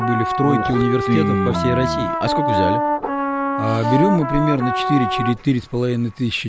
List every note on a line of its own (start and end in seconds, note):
0.00 0.73 F#4
0.73 1.50 G4
1.52 2.24 E4
2.24 3.01 D4
3.06 3.81 C#4
3.81 4.20 D4
4.20 4.59 E4
4.59 5.36 F#4